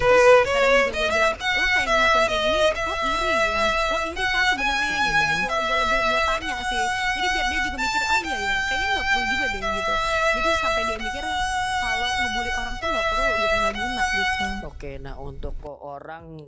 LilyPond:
\new Staff \with { instrumentName = "violin" } { \time 4/4 \tempo 4 = 131 b'4 cis''4 dis''8 e''8 fis''4 | e''4 dis''4 e''2~ | e''4 fis''4 gis''2 | e''2 fis''2~ |
fis''4 a''4 g''2~ | g''4 e''2. | fis''1 | e''2 fis''2 | }